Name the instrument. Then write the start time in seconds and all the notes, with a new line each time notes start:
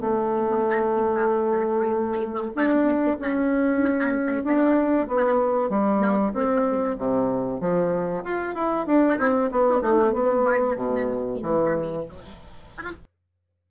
bassoon
0.00 A3
2.55 D4
3.19 C#4
4.44 D4
5.07 B3
5.69 G3
6.33 C4
6.98 C3
7.60 F3
8.23 F4
8.54 E4
8.86 D4
9.18 C4
9.51 B3
9.81 A3
10.13 B3
10.76 B2
11.42 E3